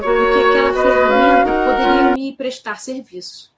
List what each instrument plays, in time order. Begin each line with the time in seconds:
0.00 bassoon A#3, clarinet F#4, flute C#5, oboe C#5
0.73 bassoon B3, oboe B4, flute D#5
1.08 bassoon C#4, flute F5
1.44 bassoon D#4, oboe A#4, flute F#5
1.80 bassoon C#4, clarinet F4